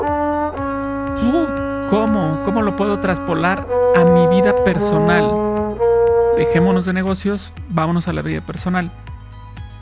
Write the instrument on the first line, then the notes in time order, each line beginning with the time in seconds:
trombone
0.00 D4
0.54 C#4
3.67 B3
4.75 G#3
5.76 A#3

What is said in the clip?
¿Cómo? ¿Cómo lo puedo traspolar a mi vida personal? Dejémonos de negocios, vámonos a la vida personal.